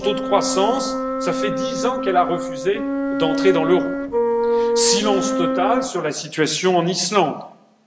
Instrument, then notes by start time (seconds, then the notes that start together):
bassoon
0.00 C4
2.72 C#4
4.11 A#3
5.00 C4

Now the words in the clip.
taux de croissance, ça fait dix ans qu'elle a refusé d'entrer dans l'euro. Silence total sur la situation en Islande.